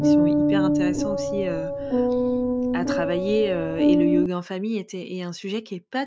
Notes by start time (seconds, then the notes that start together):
0.00 D4
0.97 C#4
1.90 B3
2.85 C#4
3.77 D4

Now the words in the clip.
qui sont hyper intéressants aussi à travailler euh, et le yoga en famille était est un sujet qui est pas